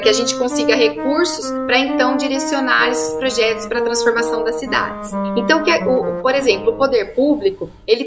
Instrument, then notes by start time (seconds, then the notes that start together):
bassoon
0.00 C4
0.49 D4
0.95 D#4
1.40 C4
1.85 D4
2.32 D#4
2.77 D#3
3.24 G#3
3.72 A#3
4.15 D#3
4.65 G#3
5.10 G3
5.53 G#3
5.79 F#3
6.00 F3
6.24 C#3
6.48 G#2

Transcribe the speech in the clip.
que a gente consiga recursos para então direcionar esses projetos para a transformação das cidades. Então, que, é o, por exemplo, o poder público ele